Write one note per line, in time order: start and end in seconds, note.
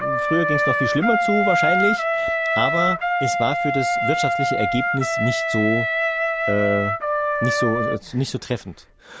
0.00 1.00 D5
1.01 1.98 F5
1.98 2.98 E5
3.00 5.00 F5
5.00 7.00 E5
7.00 8.00 D5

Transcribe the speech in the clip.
früher ging es noch viel schlimmer zu wahrscheinlich, aber es war für das wirtschaftliche Ergebnis nicht so äh, nicht so nicht so treffend.